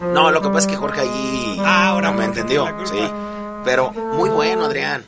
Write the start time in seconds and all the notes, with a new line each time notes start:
0.00 F3
0.39 G3
0.79 G#3
1.55 G3
2.37 G#3
3.95 A3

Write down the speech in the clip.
No, lo que pasa es que Jorge ahí ah, ahora no me entendió. Sí. Pero muy bueno, Adrián.